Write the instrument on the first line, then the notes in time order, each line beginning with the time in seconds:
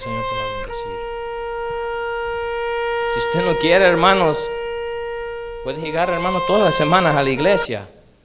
oboe
0.00 C5
0.68 A#4
5.99 C5
7.35 A#4